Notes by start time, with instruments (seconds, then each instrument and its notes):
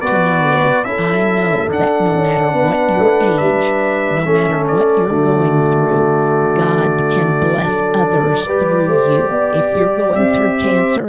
0.00 tuba B3, trombone F#4, horn B4, trumpet D5
0.84 tuba C#4, trombone E4, horn A4, trumpet E5
1.68 trombone D4, tuba D4, trumpet F#5
2.14 tuba C#4
2.53 tuba B3, horn B4
2.98 tuba A3
3.37 tuba G3, trumpet E5
4.24 tuba A3, trombone C#4, horn A4
4.67 trumpet D5
5.07 tuba D3, trombone A3, horn F#4
7.61 tuba F#3, trombone D4, horn A4
8.46 tuba G3, trombone G4, horn B4
8.87 tuba A3, horn C5
9.29 tuba B3, horn D5
9.73 tuba G3
10.14 tuba C4, trumpet E5
10.60 horn C5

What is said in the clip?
to know is I know that no matter what your age, no matter what you're going through, God can bless others through you. If you're going through cancer,